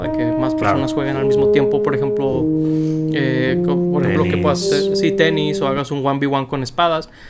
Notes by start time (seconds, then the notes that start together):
0.03 D#4
1.15 G#3
2.31 D#3
3.46 F3
4.60 G3